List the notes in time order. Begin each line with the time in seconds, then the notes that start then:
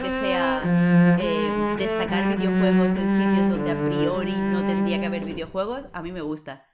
0.00 C4
0.63 F3
1.19 G#3
1.79 A3
2.09 G3
2.37 F#3
2.97 G3
3.53 D3
4.12 G3